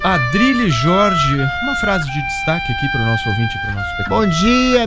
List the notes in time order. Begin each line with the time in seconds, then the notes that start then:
0.00 D5
0.69 E5
1.37 F5
2.06 G5
3.76 F5
4.08 E5